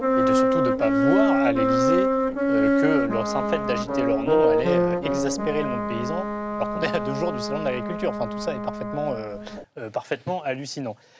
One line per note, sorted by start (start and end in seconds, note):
0.00 0.77 C4
0.77 1.54 C#4
1.54 2.31 C4
2.35 3.08 C#4
3.08 3.85 G#3
3.86 4.24 C#3
4.25 4.63 D#3
4.63 5.00 F3
5.00 5.36 C#3
5.36 9.59 G#3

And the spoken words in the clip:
et de surtout de ne pas voir à l'Élysée euh, que le simple fait d'agiter leur nom allait euh, exaspérer le monde paysan, alors qu'on est à deux jours du salon de l'agriculture. Enfin, tout ça est parfaitement, euh, euh, parfaitement hallucinant.